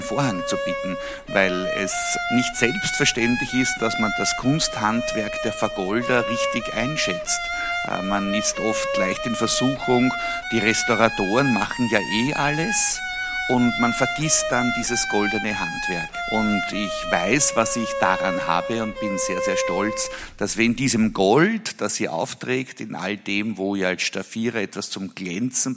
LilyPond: \new Staff \with { instrumentName = "violin" } { \time 4/4 \tempo 4 = 95 cis''2 dis''4 f''4 | fis''4 gis''8 fis''8 f''4 dis''4~ | dis''4. cis''4 dis''4 f''8~ | f''8 dis''4 cis''4 dis''4 f''8~ |
f''8 fis''4 gis''4 ais''4 gis''8~ | gis''8 fis''4 f''4 dis''8 f''8 g''8~ | g''8 gis''4 f''4 dis''4 cis''8~ | cis''2 c''2 | }